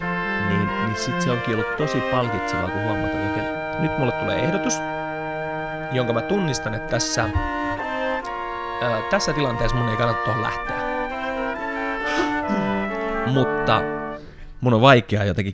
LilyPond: <<
  \new Staff \with { instrumentName = "trumpet" } { \time 4/4 \tempo 4 = 135 c''2. d''4 | dis''4 f''4 g''2~ | g''1~ | g''1 |
gis''8 ais''4 a''4 ais''4.~ | ais''1 | g''2 a''8 g''8 fis''4 | e''2 d''2 | }
  \new Staff \with { instrumentName = "oboe" } { \time 4/4 a'4. ais'8 c''4. f'8 | c''4 ais'2.~ | ais'1~ | ais'1~ |
ais'4. c''4 cis''4.~ | cis''4. d''2~ d''8~ | d''4 c''8 ais'8 a'2 | b'4 a'8 g'8 fis'2 | }
  \new Staff \with { instrumentName = "trombone" } { \time 4/4 f'2.~ f'8 ais'8 | g'4 f'4 dis'2~ | dis'1~ | dis'1~ |
dis'8 f'4 dis'4 f'4.~ | f'1 | d'4 e'2 d'4~ | d'4 cis'4 a2 | }
  \new Staff \with { instrumentName = "cello" } { \time 4/4 f8 g8 f8 g8 a8 f8 ais4 | c'4 d'4 dis'2 | dis1~ | dis2.~ dis8 dis'8~ |
dis'8 d'4 c'4 ais4.~ | ais1 | b4 c'4 cis'4 d'4 | g4 a4 d2 | }
>>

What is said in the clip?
niin, niin sitten se onkin ollut tosi palkitsevaa, kun huomataan, että okei, nyt mulle tulee ehdotus, jonka mä tunnistan, että tässä, ää, tässä tilanteessa mun ei kannata tuohon lähteä. Mutta mun on vaikea jotenkin